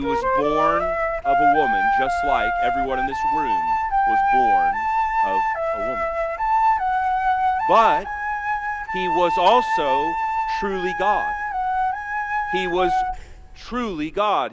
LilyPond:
\new Staff \with { instrumentName = "flute" } { \time 4/4 \tempo 4 = 146 ais'8 c''8 d''4 e''4 f''8. g''16~ | g''4 f''2 g''8 a''8~ | a''4. g''2 a''8~ | a''4. e''2 a''8~ |
a''8 fis''2 a''4 gis''8~ | gis''4. a''2~ a''8~ | a''2 gis''2 | fis''4 gis''2 fis''4 | }